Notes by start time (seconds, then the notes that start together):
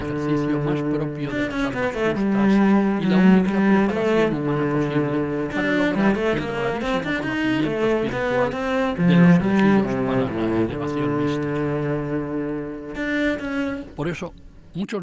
0.00 D3
1.29 D4
1.51 C#4
1.73 B3
1.93 A3
2.15 G3
3.01 F#3
3.46 G3
3.89 A3
4.32 D3
5.51 D4
5.94 G3
6.15 A3
6.39 A#3
6.81 C4
7.03 D4
7.22 D#4
7.63 A3
8.12 B3
8.52 C4
8.97 F3
9.40 G3
9.83 C3
10.28 A2
10.68 D3
12.95 D4
13.39 C#4